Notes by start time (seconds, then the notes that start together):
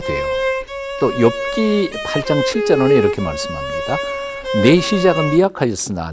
0.00 C5
0.67 C#5
1.91 D#5
2.23 C5
2.53 G#4
3.17 C#5
4.44 C5
4.75 C#5